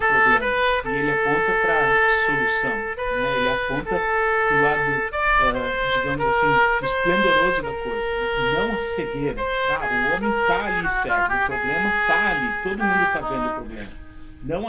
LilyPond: \new Staff \with { instrumentName = "oboe" } { \time 4/4 \tempo 4 = 141 a'4 b'4 a'2~ | a'2. b'4~ | b'4 a'2. | d''4 c''4. ais'4. |
c''2 ais'2~ | ais'2 c''4 gis'4 | ais'4 gis'8 fis'8 f'8 g'8 gis'4~ | gis'2 g'4 dis'4 | }